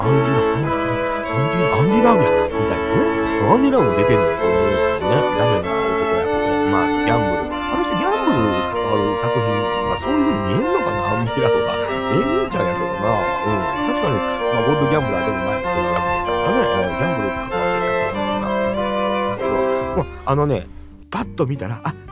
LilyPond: <<
  \new Staff \with { instrumentName = "violin" } { \time 4/4 \tempo 4 = 96 a'4 b'4 cis''4 b'4 | a'2 b'4 c''4 | d''4 e''4 fis''2 | a''2 ais''2~ |
ais''4 a''4 ais''2 | a''2. g''4~ | g''4 a''4 g''2 | f''8 e''8 d''8 c''8 d''4 c''4 | }
  \new Staff \with { instrumentName = "violin" } { \time 4/4 e'2~ e'8 a'4 gis'8 | e'2 gis'4 a'4 | fis'8 gis'8 a'2. | d''4 dis''4 d''2 |
c''2 d''4 e''4 | c''2 d''2 | c''2 d''4 c''4~ | c''2 b'4 g'4 | }
  \new Staff \with { instrumentName = "trombone" } { \time 4/4 cis'4 e'2 d'4 | cis'2 e'2 | d'4 cis'4 d'2 | f'1 |
g'4 f'4 ais'4 g'4 | f'1 | e'4 f'2 e'4 | a'4 d'8 e'8 f'4 e'4 | }
  \new Staff \with { instrumentName = "bassoon" } { \time 4/4 a4 gis4 a4 e4 | a,2 e4 a4 | b4 a4 d'2~ | d'4 c'4 ais2 |
e'4 f'4 ais4 c'4 | f4 f'8 e'8 d'8 c'8 ais4 | c'4 f4 ais4 c'4 | f4 g2 c4 | }
>>